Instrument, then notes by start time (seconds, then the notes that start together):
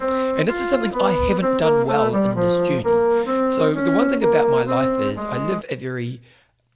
bassoon
0.00 C4
0.47 F4
0.92 B3
1.41 C4
1.61 A#3
1.87 A3
2.12 G3
2.34 F3
2.83 A#3
3.25 C4
3.74 C#4
4.20 A#3
4.65 C4
5.16 G#3